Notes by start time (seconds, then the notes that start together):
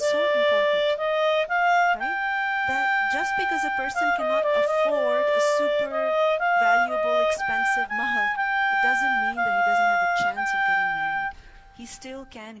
0.00 D5
0.97 D#5
1.48 F5
1.99 G5
3.94 F5
4.18 D#5
4.42 D5
4.66 D#5
4.90 D5
5.90 D#5
6.38 F5
6.87 D#5
7.37 G5
7.89 G#5
8.36 G5
9.35 F5
10.35 G5